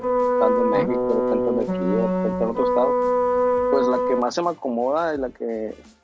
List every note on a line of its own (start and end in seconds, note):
0.00 0.85 B3
0.85 1.66 B2
1.66 2.51 F#3
2.54 4.22 B3